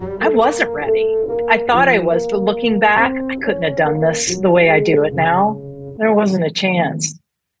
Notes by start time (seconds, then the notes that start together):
0.00 G3
0.20 A3
0.40 A#3
0.85 A3
1.28 A#3
1.74 F3
2.09 A#3
2.97 C4
3.43 C#4
3.83 A#3
4.28 F#3
4.66 G#3
5.11 C#3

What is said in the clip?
I wasn't ready. I thought I was, but looking back, I couldn't have done this the way I do it now. There wasn't a chance.